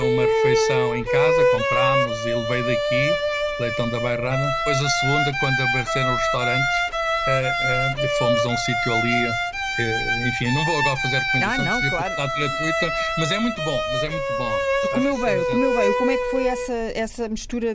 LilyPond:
\new Staff \with { instrumentName = "violin" } { \time 4/4 \tempo 4 = 115 a'2 b'4 cis''4 | d''1~ | d''16 e''4 f''4 g''4 e''8.~ | e''16 f''4 e''4 f''4 d''8.~ |
d''16 f''2 g''4.~ g''16 | a''4 g''4 fis''4 e''4~ | e''2 dis''4 cis''4~ | cis''4 b'2. | }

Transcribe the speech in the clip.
a uma refeição em casa, comprámos e levei daqui, Leitão da Bairrada. Depois a segunda, quando apareceram os restaurantes, uh, uh, fomos a um sítio ali, uh, enfim, não vou agora fazer recomendação, ah, não, que seria claro. gratuita, mas é muito bom, mas é muito bom. Comeu bem, comeu bem. Como é que foi essa, essa mistura